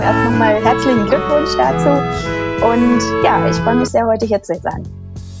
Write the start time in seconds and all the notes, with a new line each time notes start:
0.00 A2 C#4 E4 A4
0.28 D4 B4
0.53 A3 E4 A4 C#5
0.81 G#3
1.10 F#3 F#4 D#5
1.65 E3 B3 G#4 E5
2.21 G#3 E4 B4
2.77 A3 C#5
3.08 A4
3.33 E3 B4
3.61 G#4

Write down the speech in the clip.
Erst nochmal herzlichen Glückwunsch dazu und ja, ich freue mich sehr, heute hier zu sein.